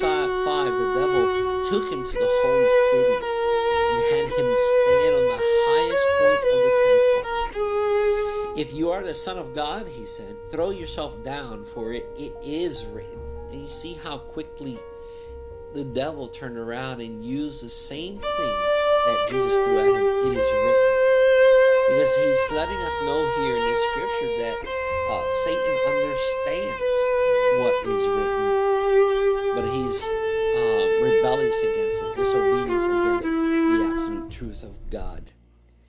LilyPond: \new Staff \with { instrumentName = "violin" } { \time 4/4 \tempo 4 = 56 fis'2 b'4 ais'4 | b'4 ais'8 cis''8 b'8. ais'16 gis'4 | ais'1~ | ais'1~ |
ais'4 d''4 g'4 c''4~ | c''4 ais'2 c''4~ | c''4 b'4 g'2 | a'2 g'8 f'8 e'4 | }